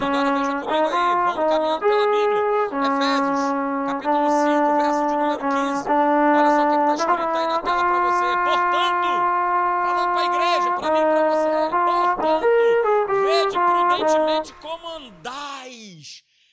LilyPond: \new Staff \with { instrumentName = "trombone" } { \time 4/4 \tempo 4 = 133 cis'4. dis'8 f'4 dis'4 | gis'2 cis'2~ | cis'4 d'2. | cis'4 d'2~ d'8 e'16 f'16 |
e'4 f'2.~ | f'1 | dis'2 f'4 dis'8 ais'8~ | ais'8 gis'8 g'4 f'4 dis'4 | }